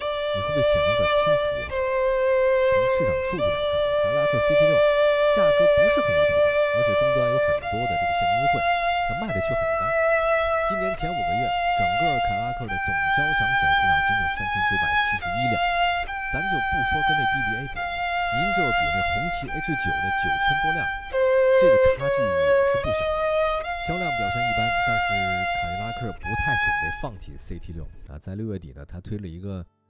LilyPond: \new Staff \with { instrumentName = "violin" } { \time 4/4 \tempo 4 = 71 d''2 c''2 | d''1~ | d''4 f''2 e''4~ | e''4 f''2 g''4~ |
g''4 gis''4 f''4 g''4~ | g''4 f''2 g''4~ | g''4 c''4 cis''4 dis''4 | f''2. gis''4 | }